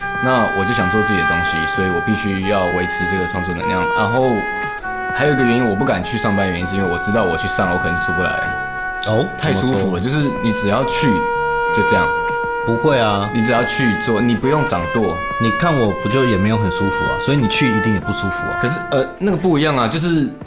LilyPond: \new Staff \with { instrumentName = "oboe" } { \time 4/4 \tempo 4 = 100 g'1 | gis'2 ais'4 gis'4 | fis'2 gis'4 fis'4~ | fis'1~ |
fis'4 b'4 ais'2~ | ais'2 gis'2 | ais'8 c''8 cis''4. c''4 ais'8~ | ais'4 a'4 f'2 | }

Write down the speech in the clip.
那我就想做自己的东西，所以我必须要维持这个创作能量。然后还有一个原因，我不敢去上班，原因是因为我知道我去上，我可能就出不来。哦，太舒服了，就是你只要去，就这样。不会啊，你只要去做，你不用掌舵。你看我不就也没有很舒服啊，所以你去一定也不舒服啊。可是呃，那个不一样啊，就是